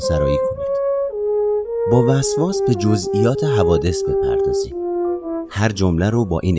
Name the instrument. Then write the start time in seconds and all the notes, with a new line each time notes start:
horn
0.00 C5
0.55 C#5
1.10 G#4
1.64 A#4
2.19 G#4
2.49 G4
2.74 F4
3.02 G4
3.29 G#4
3.85 G4
4.70 F4
5.21 E4